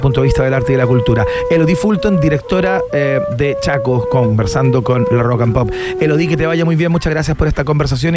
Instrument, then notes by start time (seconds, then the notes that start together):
horn
0.00 A#4
0.48 B4
1.93 C#5
2.44 B4
2.89 D5
3.40 C#5
3.87 B4
4.38 A#4
4.81 B4
5.32 F#4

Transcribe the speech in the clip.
punto de vista del arte y de la cultura. Elodie Fulton, directora eh, de Chaco, conversando con la Rock and Pop. Elodie, que te vaya muy bien, muchas gracias por esta conversación